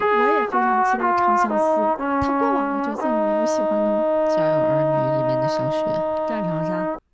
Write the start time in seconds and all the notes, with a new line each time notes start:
0.00 G#4
0.51 F#4
1.00 F4
1.49 D#4
1.97 C#4
3.00 D#4